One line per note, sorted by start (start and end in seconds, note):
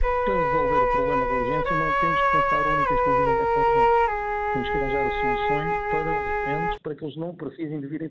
0.02 1.65 B4
1.65 2.86 C#5
2.86 3.26 B4
3.26 4.07 A#4
4.07 6.74 G#4